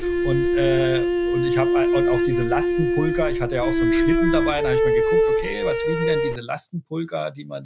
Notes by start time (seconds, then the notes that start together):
0.00 F4
3.61 E4
4.57 A4
5.44 A#4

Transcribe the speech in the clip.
und äh, und ich habe und auch diese Lastenpulker, ich hatte ja auch so einen Schlitten dabei, da habe ich mal geguckt, okay, was wiegen denn diese Lastenpulker, die man